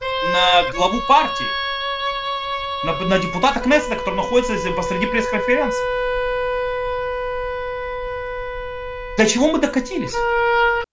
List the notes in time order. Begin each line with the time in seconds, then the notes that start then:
0.01 C5
0.73 C#5
3.59 B4
10.12 A#4